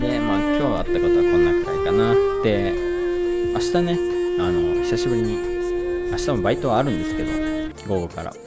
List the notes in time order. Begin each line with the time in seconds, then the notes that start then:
0.00 D4
0.86 F4
1.64 G4
2.52 F4
6.85 D#4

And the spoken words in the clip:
でまあ今日あったことはこんなくらいかな。で明日ねあの久しぶりに明日もバイトはあるんですけど午後から。